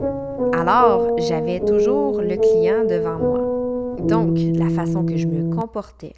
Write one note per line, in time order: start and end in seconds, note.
0.00 0.38 C#4
0.38 0.78 B3
0.79 1.59 A#3
1.61 2.37 G#3
2.37 3.17 A3
3.19 3.99 B3
4.01 5.61 E3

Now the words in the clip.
Alors, j'avais toujours le client devant moi. Donc, la façon que je me comportais,